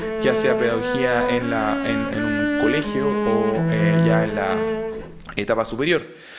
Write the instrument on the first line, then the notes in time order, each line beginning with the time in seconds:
cello
0.00 A3
0.70 B3
1.41 C#4
2.14 D4
2.83 G#3
3.56 E3
4.28 A3